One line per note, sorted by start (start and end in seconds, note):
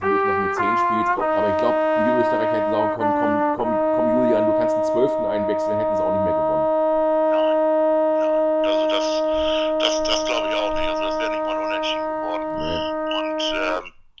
0.02 0.57 G4
0.57 1.17 F4
1.19 2.98 D#4
2.98 3.58 D4
3.60 13.80 D#4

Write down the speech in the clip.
Minuten noch mit 10 spielst, aber ich glaube, die Österreicher hätten sagen können, komm, komm, komm Julian, du kannst einen Zwölften einwechseln, hätten sie auch nicht mehr gewonnen. Nein, nein. Also das, das, das glaube ich auch nicht. Also das wäre nicht mal ein Unentschieden geworden. Ne? Und ähm,